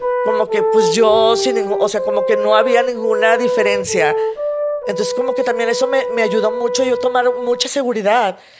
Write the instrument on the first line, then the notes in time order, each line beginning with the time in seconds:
horn
0.00 B4
0.48 A4
0.95 G4
1.95 C5
2.93 B4
3.86 A4
4.35 D5
4.82 B4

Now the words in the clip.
como que pues yo sin ningún, o sea, como que no había ninguna diferencia. Entonces como que también eso me, me ayudó mucho yo tomar mucha seguridad.